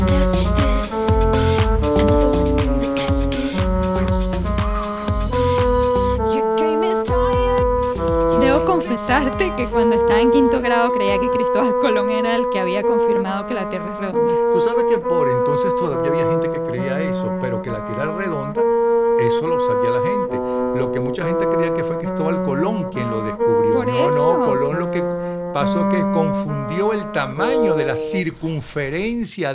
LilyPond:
\new Staff \with { instrumentName = "bassoon" } { \time 4/4 \tempo 4 = 68 fis8 gis8 a4 d4 cis4 | fis4 gis4 b4 a4 | b4 e4 gis4 ais4 | b2~ b8 ais8 gis4 |
ais4 b4 e4 fis4 | gis4 ais4 b4 b,4 | e4 fis4 gis8 ais8 b4 | f4 g4 gis4 dis4 | }